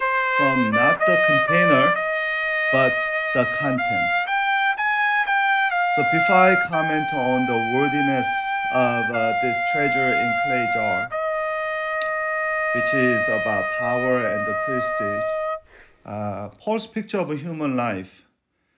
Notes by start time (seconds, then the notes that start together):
0.00 C5
0.72 D5
0.99 D#5
1.47 D5
1.95 D#5
3.77 F5
4.26 G5
4.77 G#5
5.26 G5
5.71 F5
6.71 G5
9.13 F5
11.11 D#5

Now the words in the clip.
from not the container, but the content. So before I comment on the worthiness of uh, this treasure in clay jar, which is about power and the prestige, uh, Paul's picture of a human life